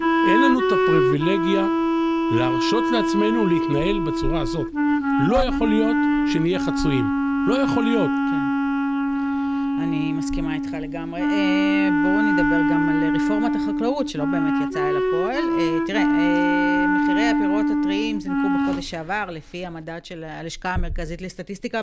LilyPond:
\new Staff \with { instrumentName = "clarinet" } { \time 4/4 \tempo 4 = 102 e'4 fis'4 e'2~ | e'1 | d'8 cis'8 b16 cis'16 d'4. cis'4~ | cis'1~ |
cis'2. d'4~ | d'1 | cis'4 fis'4 e'4 d'4~ | d'2. cis'4 | }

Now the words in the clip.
אין לנו את הפריבילגיה להרשות לעצמנו להתנהל בצורה הזאת. לא יכול להיות שנהיה חצויים. לא יכול להיות. כן. אני מסכימה איתך לגמרי. אה, בואו נדבר גם על רפורמת החקלאות, שלא באמת יצאה אל הפועל. אה, תראה, אה, מחירי הפירות הטריים זינקו בחודש שעבר, לפי המדד של הלשכה המרכזית לסטטיסטיקה,